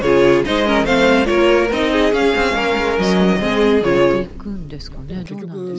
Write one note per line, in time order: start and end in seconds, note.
0.00 0.43 C#3
0.00 0.45 F4
0.00 0.45 G#4
0.00 0.42 C#5
0.44 0.84 G#3
0.44 0.65 D#4
0.44 0.67 C5
0.44 0.85 D#5
0.65 0.85 C#4
0.65 0.85 A#4
0.84 1.26 A3
0.84 1.25 C4
0.84 1.27 C5
0.84 1.25 F5
1.25 1.70 A#3
1.25 1.67 F4
1.25 1.91 A#4
1.25 1.68 C#5
1.70 2.12 C4
1.70 2.11 D#4
1.70 2.13 D#5
1.92 2.54 G#4
2.11 3.38 C#4
2.11 2.34 C#4
2.11 2.98 F5
2.35 2.54 C4
2.54 2.75 A#3
2.54 3.38 A#4
2.77 2.98 G#3
2.98 3.40 F#3
2.98 3.83 D#5
3.38 3.81 G#3
3.38 3.81 C4
3.38 4.23 G#4
3.81 4.24 C#3
3.81 4.26 F4
3.81 4.25 C#5